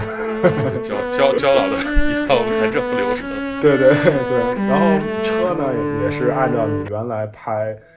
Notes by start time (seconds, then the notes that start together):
0.00 A3
0.91 B3
1.38 C#4
1.83 D4
2.28 A3
2.73 B3
3.20 C#4
3.67 D4
4.11 B3
4.56 G3
5.00 A3
5.48 D3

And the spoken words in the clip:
这是焦焦焦老的一套完整流程。对对对对，然后车呢也也是按照你原来拍